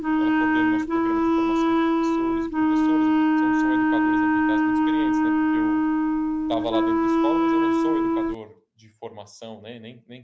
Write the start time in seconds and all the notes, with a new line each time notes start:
0.00 D#4
0.87 E4
2.49 D#4
6.69 E4